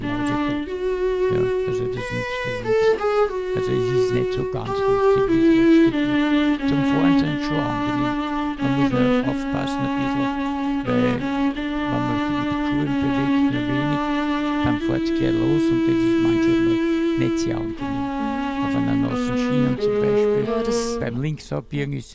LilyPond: \new Staff \with { instrumentName = "viola" } { \time 4/4 \tempo 4 = 91 d'4 fis'2 b'4 | a'8 gis'8 fis'2 g'4 | e'4 d'4 cis'4 d'4~ | d'4 cis'8 b8 cis'2~ |
cis'8 b8 cis'8 d'2 cis'8~ | cis'8 d'2 e'4.~ | e'2. cis'4~ | cis'4 b4 gis4 ais4 | }